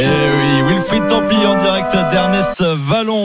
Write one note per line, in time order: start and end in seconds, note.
0.00 0.85 C3
0.00 0.86 E4
0.00 0.85 G4
0.00 0.87 C5
0.85 1.71 G3
0.85 1.30 D4
0.85 1.27 B4
0.85 1.72 D5
1.30 1.71 C4
1.30 1.73 A4
1.71 2.54 G#3
1.71 2.54 B3
1.71 2.54 B4
1.71 2.12 E5
2.12 2.54 D5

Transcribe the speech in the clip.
Eh oui, Wilfried Templier en direct d'Ernest Vallon.